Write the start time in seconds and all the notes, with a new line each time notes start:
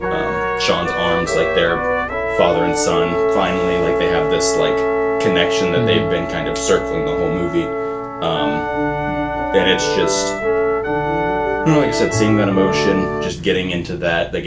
0.00 F#3 F#4 A#4 C#5
0.83 B3 B4 D5
1.24 A#3 G4 C#5 E5
1.65 B3 F#4 B4 D5
2.08 C#4 E4 A4 E5
2.48 D4 F#5
2.88 A3 C#4 E5
8.33 D4 F#5
8.73 D3
9.15 D4
9.38 C#4
9.55 B3 B4
9.79 A3
10.00 G3 E5
10.40 A3 C#4 A4
10.83 D3 D4 F#5
11.06 E3
11.26 F#3
11.43 G3
11.64 A3 E5
11.88 E4
12.09 A2 C#4 A4
12.27 G4
12.49 D3 A3 F#4 D5